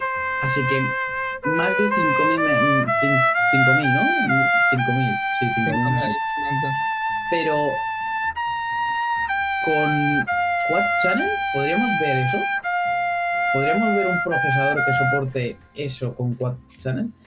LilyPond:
\new Staff \with { instrumentName = "trumpet" } { \time 4/4 \tempo 4 = 126 c''2. b'4 | c''4 d''4 e''4 f''4 | g''4 f''4 g''2 | a''1~ |
a''4. ais''2 g''8~ | g''4. f''2 g''8~ | g''2~ g''8 f''4.~ | f''2 g''4 f''4 | }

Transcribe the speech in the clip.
Así que más de 5000, me- mm, cin- 5000, ¿no? 5000, sí, 5000. me- 5500. Pero con Quad Channel, ¿podríamos ver eso? ¿Podríamos ver un procesador que soporte eso con Quad Channel?